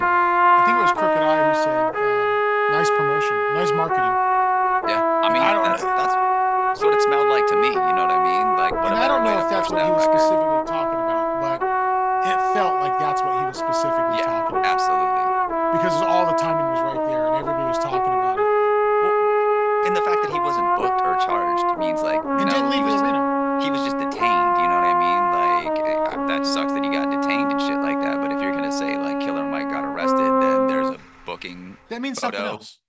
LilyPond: \new Staff \with { instrumentName = "trombone" } { \time 4/4 \tempo 4 = 62 f'4 dis'4 gis'2 | fis'4 e'4 fis'4 gis'4 | fis'4 e'4 dis'4 e'4 | fis'2 e'4 fis'4 |
e'4. dis'8 e'8 fis'8 gis'4~ | gis'4 f'8 fis'8 f'8 dis'8 cis'4~ | cis'4 f'4. dis'8 cis'4~ | cis'2. c'4 | }